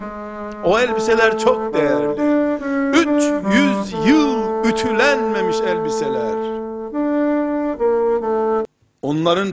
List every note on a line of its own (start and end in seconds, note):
0.00 0.85 G#3
0.85 1.71 A3
1.71 2.14 D3
2.16 2.59 D4
2.59 3.02 C#4
3.04 3.42 D4
3.42 3.85 G3
3.91 6.91 A3
6.91 7.77 D4
7.78 8.20 A#3
8.20 8.63 A3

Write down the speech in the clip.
O elbiseler çok değerli. 300 yıl ütülenmemiş elbiseler. Onların